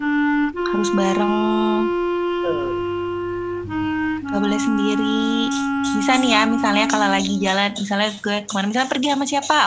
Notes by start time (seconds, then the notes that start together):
0.00 D4
0.53 F4
3.67 D#4
4.21 C#4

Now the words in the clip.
harus bareng gak boleh sendiri. Bisa nih ya misalnya kalau lagi jalan misalnya gue ke mana misalnya pergi sama siapa?